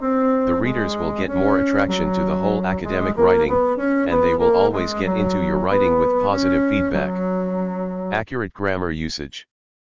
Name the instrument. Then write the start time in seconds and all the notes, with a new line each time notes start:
bassoon
0.00 C4
0.63 G#3
1.26 C#4
1.87 F#3
2.83 G#3
3.15 A#3
3.47 B3
3.76 C#4
4.09 B3
4.38 A#3
4.72 G#3
5.05 F#3
5.68 B3
6.30 C#4
6.92 F#3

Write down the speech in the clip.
the readers will get more attraction to the whole academic writing, and they will always get into your writing with positive feedback. Accurate grammar usage.